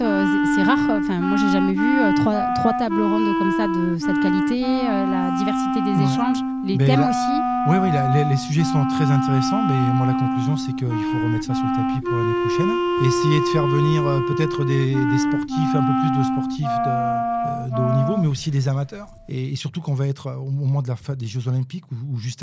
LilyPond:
\new Staff \with { instrumentName = "clarinet" } { \time 4/4 \tempo 4 = 105 d'2 cis'4 d'4 | b4 e'2 d'4 | c'1 | b2. c'4~ |
c'2. dis'4 | c'4 f'2.~ | f'2 d'4 c'4~ | c'4 ais2 a4 | }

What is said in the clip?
euh, c'est rare. Enfin, moi, j'ai jamais vu trois, trois tables rondes comme ça de cette qualité, la diversité des échanges, les thèmes aussi. Oui, oui, les, sujets sont très intéressants. Mais moi, la conclusion, c'est qu'il faut remettre ça sur le tapis pour l'année prochaine. Essayer de faire venir peut-être des, des, sportifs, un peu plus de sportifs de, de haut niveau, mais aussi des amateurs. Et, surtout qu'on va être au moment de la fin des Jeux Olympiques ou, juste